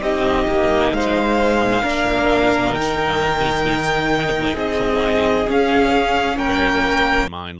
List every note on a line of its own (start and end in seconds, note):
0.00 0.45 C4
0.00 1.82 D#4
0.00 0.93 G4
0.00 0.92 D#5
0.47 0.91 A#3
0.91 1.82 G#3
0.91 1.82 C5
0.91 2.73 F5
1.82 2.70 A#3
1.82 2.73 D4
1.82 4.54 A#4
2.70 4.52 D#3
2.70 5.47 D#4
2.70 4.55 G5
4.54 5.46 C4
4.54 6.36 G#4
4.54 5.49 D#5
5.47 7.28 C#4
5.47 6.37 C#4
5.47 6.37 F5
6.37 7.28 A#3
6.37 7.28 A#4
6.37 7.28 G5